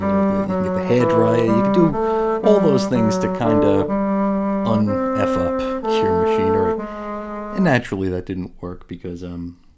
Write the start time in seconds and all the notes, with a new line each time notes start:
0.00 G3
0.47 F#3
0.98 E3
1.46 G3
1.91 A3
2.42 G3
2.93 F#3
3.41 D3
3.87 G3
4.85 C4
5.82 A3
6.77 G#3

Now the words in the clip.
You know, the, you can get the hair dryer. You can do all those things to kind of un f up your machinery. And naturally, that didn't work because um,